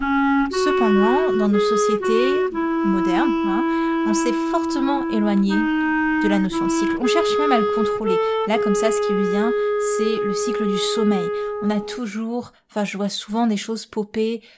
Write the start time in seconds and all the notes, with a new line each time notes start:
0.00 C#4
0.50 F#4
1.50 G#4
1.99 F#4
2.51 E4
5.47 D#4
6.49 E4
7.00 G#4
8.02 A4
8.49 G#4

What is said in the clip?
Cependant, dans nos sociétés modernes, hein, on s'est fortement éloigné de la notion de cycle. On cherche même à le contrôler. Là, comme ça, ce qui me vient, c'est le cycle du sommeil. On a toujours, enfin, je vois souvent des choses popper